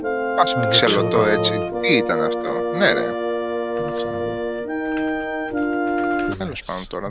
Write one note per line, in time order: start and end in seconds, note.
0.00 0.83 A3
0.00 0.85 C4
0.00 0.84 C5
0.00 0.86 F5
0.83 1.68 F3
0.83 4.65 F4
0.83 1.68 A4
0.83 1.71 D#5
1.71 4.64 A#3
1.71 6.34 A#4
1.71 4.67 D5
4.64 5.48 D#4
4.64 5.50 D#4
4.64 5.52 G5
5.50 6.34 D4
5.50 6.34 F4
5.50 6.34 F5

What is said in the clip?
Πάση Ε, δεν πιξελωτό ξέρω έτσι. καθόλου. Τι ήταν αυτό; Ναι ρε. κάτσα να δω. Τέλος πάντων τώρα.